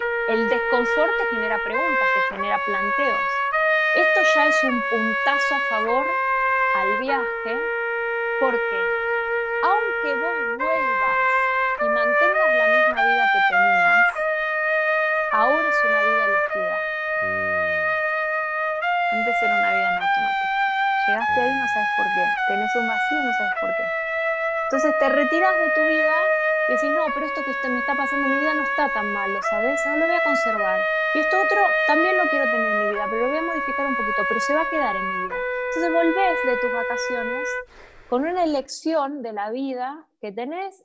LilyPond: \new Staff \with { instrumentName = "trumpet" } { \time 4/4 \tempo 4 = 51 ais'4. c''8 cis''4 dis''4 | cis''4 c''4 ais'2~ | ais'4 c''4 d''8 dis''8 g''8 f''8 | dis''4 d''4 dis''2 |
f''4 g''4 gis''4 fis''4 | e''4 dis''2 cis''4~ | cis''4 e''4 dis''2 | cis''2 b'2 | }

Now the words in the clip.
El desconfort te genera preguntas, te genera planteos. Esto ya es un puntazo a favor al viaje porque aunque vos vuelvas y mantengas la misma vida que tenías, ahora es una vida elegida. Mm. Antes era una vida en automático. Llegaste ahí, no eh. sabes por qué. Tenés un vacío, no sabes por qué. Entonces te retiras de tu vida y decís, no, pero esto que me está pasando en mi vida no está tan malo, ¿sabes? No lo voy a conservar. Y esto otro también lo quiero tener en mi vida, pero lo voy a modificar un poquito, pero se va a quedar en mi vida. Entonces volvés de tus vacaciones con una elección de la vida que tenés.